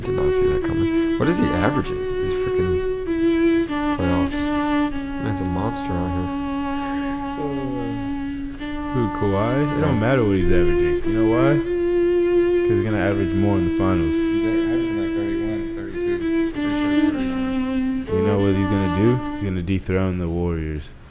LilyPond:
\new Staff \with { instrumentName = "viola" } { \time 4/4 \tempo 4 = 98 fis'4 e'4 d'4 fis'4~ | fis'4 e'4 d'8 cis'8 d'4 | cis'1~ | cis'2 d'2~ |
d'4 f'4 e'4 f'4~ | f'4 e'2.~ | e'2 f'8 e'8 d'4 | c'4. a8 d'2 | }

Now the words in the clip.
did not see that coming. What is he averaging? These freaking playoffs. Man's a monster out here. Who, Kawhi? It Yeah. don't matter what he's averaging. You know why? Because he's going to average more in the finals. He's averaging like 31, 32. Pretty sure it's 31. And you know what he's going to do? He's going to dethrone the Warriors.